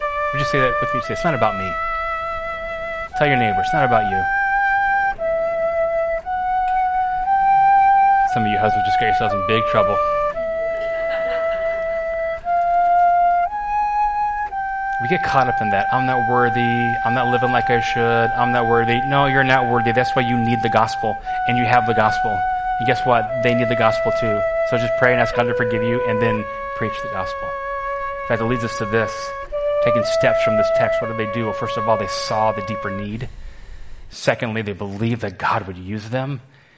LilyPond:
\new Staff \with { instrumentName = "flute" } { \time 4/4 \tempo 4 = 58 d''4 e''2 fis''4 | g''4 e''4 fis''4 g''4 | fis''4 d''4 e''2 | f''4 gis''4 g''2~ |
g''1~ | g''8 fis''2 e''4.~ | e''8 b'4 cis''2~ cis''8~ | cis''8 d''8 e''4 cis''2 | }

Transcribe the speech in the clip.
Would you say that with me? Say, it's not about me. Tell your neighbor, it's not about you. Some of you husbands just got yourselves in big trouble. We get caught up in that. I'm not worthy. I'm not living like I should. I'm not worthy. No, you're not worthy. That's why you need the gospel. And you have the gospel. And guess what? They need the gospel too. So just pray and ask God to forgive you and then preach the gospel. In fact, it leads us to this taking steps from this text. What did they do? Well, first of all, they saw the deeper need. Secondly, they believed that God would use them.